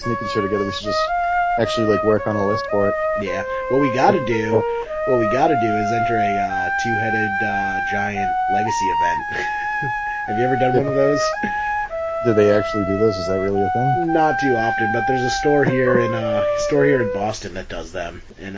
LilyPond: \new Staff \with { instrumentName = "flute" } { \time 4/4 \tempo 4 = 111 cis''4. dis''8 f''4 dis''4 | cis''4 dis''4 c''2 | ais'4 dis''4 f''2 | g''2. fis''4 |
ais''4 gis''2 fis''4 | dis''4 gis''4 e''2~ | e''4 fis''4 g''2~ | g''4 c''4 d''4 b'4 | }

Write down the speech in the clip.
Sneak and Show together, we should just actually like work on a list for it. Yeah. What we got to do, what we got to do is enter a uh, two-headed uh, giant legacy event. Have you ever done one of those? Did they actually do those? Is that really a thing? Not too often, but there's a store here in uh store here in Boston that does them, and